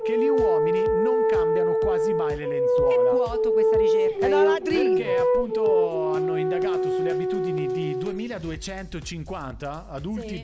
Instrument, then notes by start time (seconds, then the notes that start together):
horn
0.00 A4
2.42 B4
3.30 A4
4.14 G4
4.60 F#4
5.04 B4
5.48 A4
5.90 F#4